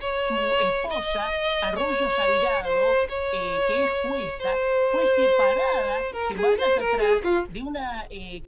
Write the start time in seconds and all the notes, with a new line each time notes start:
0.00 C#5
0.90 D#5
1.75 C#5
2.63 C5
3.09 C#5
4.39 C5
6.12 A#4
6.37 G#4
6.58 C5
6.79 A#4
7.00 G#4
7.23 F4